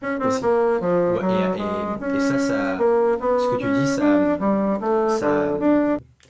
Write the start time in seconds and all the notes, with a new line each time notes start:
0.02 C#4
0.19 C4
0.42 A#3
0.80 F3
1.21 F#3
1.57 G#3
2.00 C#4
2.77 A#3
3.19 B3
3.59 C#4
3.99 D4
4.39 G3
4.80 A3
5.19 D3
5.59 D4